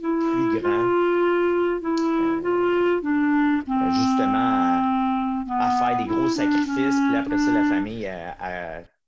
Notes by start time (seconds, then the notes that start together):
0.00 E4
0.60 F4
1.81 E4
2.41 F4
3.01 D4
3.66 C4
5.46 B3
6.05 E4
6.35 D4
6.65 C#4
7.26 D4